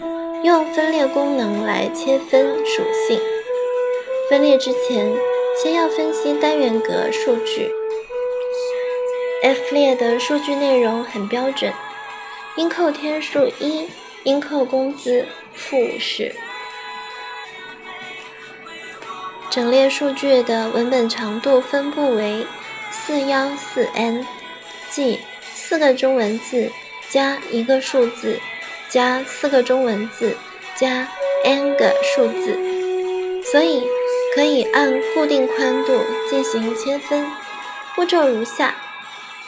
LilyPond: \new Staff \with { instrumentName = "horn" } { \time 4/4 \tempo 4 = 52 e'2 a'4 b'8 c''8 | b'4 a'2 b'4~ | b'4 a'2.~ | a'1~ |
a'1~ | a'1~ | a'2. cis''4 | fis'4 b'4 a'2 | }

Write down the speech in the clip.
用分列功能来切分属性。分列之前，先要分析单元格数据。F 列的数据内容很标准，应扣天数一，应扣工资负五十。整列数据的文本长度分布为 四幺四 n，即四个中文字加一个数字加四个中文字加 n 个数字，所以可以按固定宽度进行切分。步骤如下：